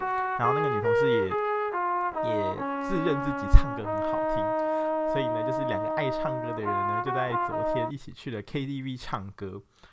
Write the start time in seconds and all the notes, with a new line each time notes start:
0.00 F#4
0.43 G#4
0.83 A#4
1.30 G#4
1.73 F4
2.13 D#4
2.58 C#4
3.83 D#4
6.64 F4
7.06 F#4
7.31 F4
7.50 D#4